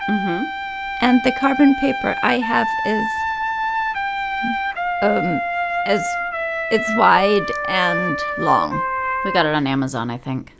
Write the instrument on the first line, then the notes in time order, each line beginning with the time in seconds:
trumpet
0.00 G5
2.40 A5
3.94 G5
4.75 F5
6.32 E5
7.12 D5
8.70 C5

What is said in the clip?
Mm-hmm. And the carbon paper I have is um, as it's wide and long. We got it on Amazon, I think.